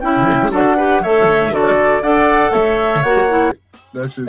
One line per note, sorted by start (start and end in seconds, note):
0.00 0.51 C#4
0.00 0.51 E4
0.00 0.50 G5
0.51 1.02 D4
0.51 0.77 F#4
0.51 0.76 A4
0.51 1.03 F#5
0.76 1.02 G4
0.76 1.01 B4
1.02 1.50 A3
1.02 1.51 A4
1.02 1.53 C#5
1.02 1.53 E5
1.50 2.00 D3
1.50 2.01 F#4
1.50 2.02 A4
1.50 2.03 D5
2.02 2.50 D4
2.02 3.03 A4
2.02 2.51 D5
2.02 2.53 F#5
2.50 3.01 A3
2.50 3.51 C#5
2.50 3.02 E5
3.02 3.51 A#3
3.02 3.28 F#4
3.02 3.51 F#5
3.28 3.51 E4